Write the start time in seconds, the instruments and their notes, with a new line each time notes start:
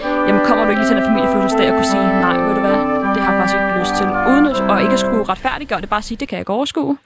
0.00 bassoon B3, clarinet D4, oboe G4, flute D5
0.72 bassoon C4, clarinet C4, flute E5
1.12 bassoon B3
1.49 bassoon A3, oboe A4
1.88 bassoon G3
2.25 bassoon F3, flute D5
2.65 bassoon D3
3.00 bassoon G3, oboe G4
3.74 bassoon G2, clarinet B3
4.12 oboe F4
4.49 bassoon C3, clarinet G3, oboe E4, flute C5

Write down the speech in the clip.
jamen, kommer du ikke lige til en familiefødselsdag og kunne sige, nej, ved du hvad, det har jeg faktisk ikke lyst til. Uden at, og ikke skulle retfærdiggøre det, bare sige, det kan jeg ikke overskue.